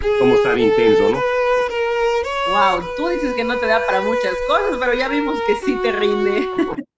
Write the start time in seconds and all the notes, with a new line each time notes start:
0.02 G#4
0.58 A4
1.14 B4
1.69 A#4
2.23 C#5
2.81 B4
5.05 A#4
5.62 F#4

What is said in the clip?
Cómo está de intenso, ¿no? Wow, tú dices que no te da para muchas cosas, pero ya vimos que sí te rinde.